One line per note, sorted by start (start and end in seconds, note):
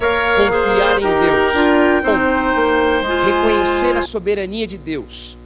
0.00 1.00 A#3
0.00 0.50 A#4
0.00 0.51 C#5
0.00 1.00 F5
0.50 1.01 G#4
0.50 1.00 C5
1.00 1.53 D#4
1.00 1.52 G4
1.00 2.02 A#4
1.00 3.05 G5
1.53 2.02 D4
1.53 2.02 F4
2.02 2.53 C4
2.02 3.03 D#4
2.02 4.06 C5
2.55 3.01 A#3
3.01 4.03 G#3
3.01 4.06 F4
3.01 4.06 G#5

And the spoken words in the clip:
confiar em Deus. Ponto. Reconhecer a soberania de Deus.